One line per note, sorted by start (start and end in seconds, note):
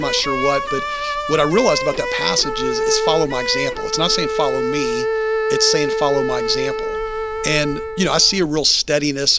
0.00 0.22 B4
0.22 0.66 C#5
0.66 1.51 D5
1.51 1.95 C5
1.97 2.41 B4
2.42 3.30 A4
3.30 3.74 B4
3.74 8.38 A4